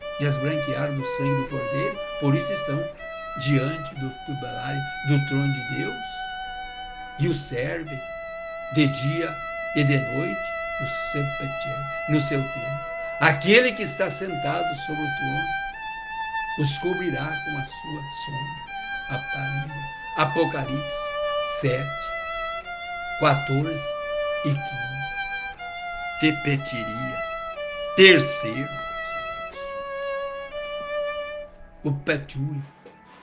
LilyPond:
\new Staff \with { instrumentName = "violin" } { \time 4/4 \tempo 4 = 61 d''4 b'8 cis''8 d''4 e''4 | fis''1 | e''1~ | e''2~ e''8 f''8 g''4 |
a''4 g''4 ais''4 g''4 | a''4 d''4 e''4 f''4 | d''4 g''4 f''4 e''4 | d''4 e''4 cis''4 d''4 | }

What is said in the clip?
e as branquearam do sangue do cordeiro, por isso estão diante do, do, do trono de Deus e o servem de dia e de noite no seu, no seu tempo. Aquele que está sentado sobre o trono os cobrirá com a sua sombra. Apocalipse 7, 14 e 15. Tepetiria. Terceiro, meus amigos. O petúrio